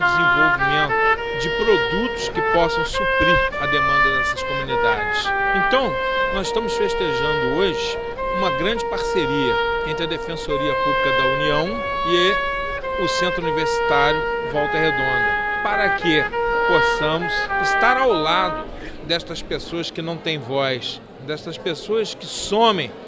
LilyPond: \new Staff \with { instrumentName = "oboe" } { \time 4/4 \tempo 4 = 103 f'4 g'8 a'8 ais'2 | a'8 ais'8 c''4 d''4. c''8 | ais'8 gis'8 g'4 c''4 ais'4~ | ais'2 c''4 ais'4~ |
ais'2 c''2 | cis''2 c''4 ais'4~ | ais'4 gis'2 g'8 gis'8 | ais'4. gis'8 g'4 dis'4 | }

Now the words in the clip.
desenvolvimento de produtos que possam suprir a demanda dessas comunidades. Então, nós estamos festejando hoje uma grande parceria entre a Defensoria Pública da União e o Centro Universitário Volta Redonda, para que possamos estar ao lado destas pessoas que não têm voz, destas pessoas que somem